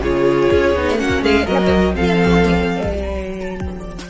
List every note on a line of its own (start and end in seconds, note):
0.00 0.48 C#3
0.00 0.75 F4
0.00 0.99 G#4
0.00 0.98 C#5
0.52 0.75 C#4
0.75 0.98 B3
0.75 0.95 D#4
0.95 1.21 A#3
0.95 1.43 C#4
0.95 1.22 F#5
1.02 1.22 F#4
1.21 1.46 G#3
1.21 1.44 G#4
1.21 1.46 F5
1.44 1.95 F#3
1.44 1.92 F#4
1.44 1.93 A#4
1.44 1.95 D#5
1.92 2.92 F3
1.92 2.89 C4
1.92 2.92 A4
1.92 2.92 F5